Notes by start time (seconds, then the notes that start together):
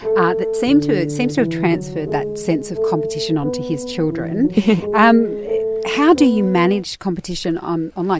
0.02 A3
0.67 D3
1.36 E3
1.70 F#3
2.06 G#3
2.74 A3
3.42 B3
4.08 E3
4.42 F#3
4.80 G#3
5.45 A3
6.15 B3